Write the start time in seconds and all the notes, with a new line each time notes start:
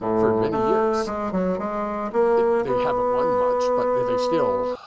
0.00 A2
0.51 A3
1.06 G#3
1.31 F#3
1.58 G#3
2.12 A#3
2.66 B3